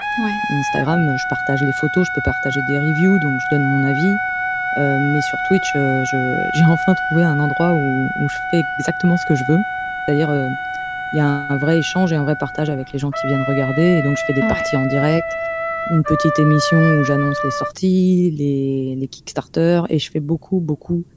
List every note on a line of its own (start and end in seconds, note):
0.00 0.85 G#5
0.85 13.10 F#5
13.12 16.04 E5
16.04 17.73 D5